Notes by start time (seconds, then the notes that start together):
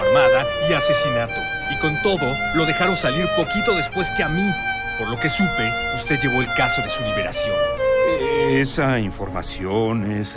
0.00 C5
0.40 D5
1.28 G5
2.16 F5
3.01 D#5
3.45 F5
3.91 G5
5.16 F5
6.05 G5
6.46 F5
6.86 D#5
7.34 D5
7.77 C5
8.19 A#4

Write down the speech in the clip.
armada y asesinato. Y con todo, lo dejaron salir poquito después que a mí. Por lo que supe, usted llevó el caso de su liberación. Esa información es...